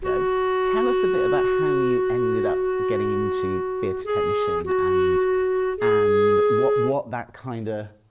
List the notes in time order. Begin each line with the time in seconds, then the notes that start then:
0.02 F#4
4.04 G#4
4.64 F#4
5.77 G#4